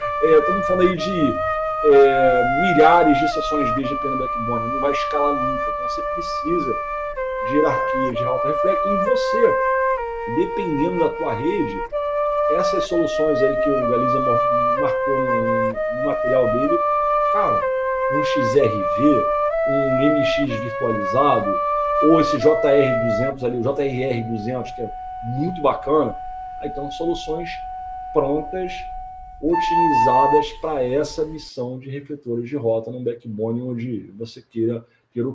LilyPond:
\new Staff \with { instrumentName = "flute" } { \time 4/4 \tempo 4 = 63 d''4 dis''4 f''4. dis''8 | d''2.~ d''8 c''8~ | c''8 d''4 c''4 ais'4.~ | ais'8 d''4 dis''4 d''4 c''8~ |
c''8 dis''4 d''4 c''4 d''8~ | d''8 e''4 cis''4 d''4 e''8~ | e''8 fis''2.~ fis''8~ | fis''2. a''4 | }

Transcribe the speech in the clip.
É, estamos falando aí de é, milhares de sessões BGP no backbone, não vai escalar nunca. Então você precisa de hierarquias de alta reflecto e você, dependendo da tua rede, essas soluções aí que o Galiza marcou no, no material dele, cara, um XRV, um MX virtualizado, ou esse JR200 ali, o JRR200, que é muito bacana. Aí então, soluções prontas, otimizadas para essa missão de refletores de rota no backbone, onde você queira ter o